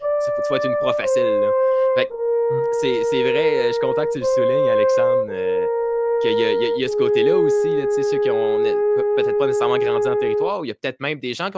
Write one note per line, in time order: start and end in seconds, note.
0.00 1.02 D5
1.02 2.08 C5
2.10 4.21 A#4
4.21 5.26 C5
5.27 6.83 A#4
6.83 10.52 G#4